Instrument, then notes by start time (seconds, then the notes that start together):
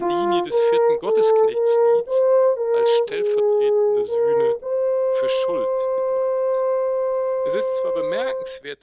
horn
0.00 F4
0.50 A#4
1.04 A4
1.52 A#4
2.07 C5
2.57 A#4
3.07 G#4
4.08 A#4
4.61 C5